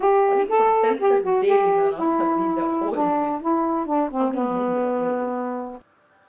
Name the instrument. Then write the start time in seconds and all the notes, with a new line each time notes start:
saxophone
0.00 G4
0.48 A4
0.98 G4
1.22 F#4
1.45 G4
1.95 E4
2.93 D4
3.41 E4
3.86 D4
4.11 C4
4.34 B3